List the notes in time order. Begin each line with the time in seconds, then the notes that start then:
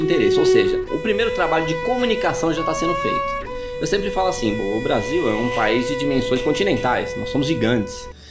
0.00 F#4
0.87 B4
2.56 C#5
3.45 B4